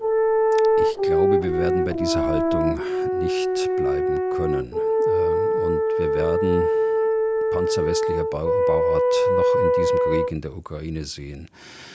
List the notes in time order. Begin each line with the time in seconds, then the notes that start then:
0.00 A4
0.97 G4
1.41 F#4
1.90 E4
2.77 F#4
4.71 A4
8.42 B4